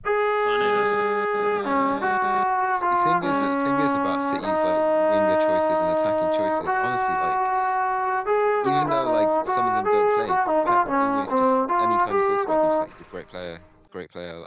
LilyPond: \new Staff \with { instrumentName = "trombone" } { \time 4/4 \tempo 4 = 149 gis'1 | cis'4 fis'2 f'4 | cis'2. dis'4~ | dis'1~ |
dis'8 fis'2.~ fis'8~ | fis'8 gis'4 fis'8 e'8 dis'4 fis'8~ | fis'8 gis'4 fis'8 dis'8 f'8 cis'4 | c'4 f'4 g'4 dis'4 | }